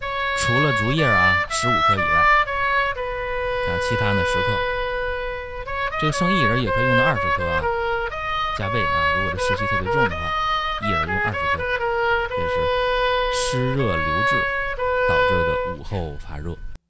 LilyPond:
\new Staff \with { instrumentName = "oboe" } { \time 4/4 \tempo 4 = 122 cis''2 d''4 e''4 | d''4 cis''4 b'2~ | b'2.~ b'8 cis''8 | dis''8 cis''4 c''4 cis''8 c''8 ais'8~ |
ais'8 dis''4 cis''4. b'8 cis''8 | ais'8 dis''4. e''8 gis'8 cis''8 b'8 | ais'4 b'2. | cis''2 b'2 | }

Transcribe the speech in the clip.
除了竹叶啊十五克以外，啊，其他呢十克。这个生薏仁也可以用到二十克啊，加倍啊。如果这湿气特别重的话，薏仁用二十克。这是湿热留滞导致的午后发热，